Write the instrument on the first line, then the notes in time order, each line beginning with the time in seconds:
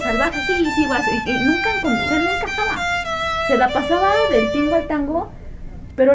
violin
0.00 E5
0.32 G5
0.64 A5
1.25 G5
1.84 F5
2.46 G5
2.76 F5
3.04 E5
3.68 D5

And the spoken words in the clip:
salvaje, sí, sí, voy a ser... Y, nunca, o. Se la pasaba del tingo al tango, pero